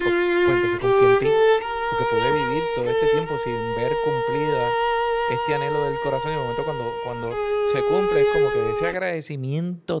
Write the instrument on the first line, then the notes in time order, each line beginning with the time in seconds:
violin
0.00 F4
0.81 G4
1.22 A4
1.61 A#4
2.85 A4
3.25 A#4
7.30 G#4